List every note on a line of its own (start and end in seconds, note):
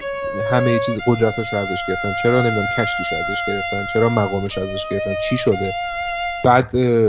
0.00 0.98 C#5
0.98 4.48 F5
4.50 5.50 D#5
5.50 6.45 F5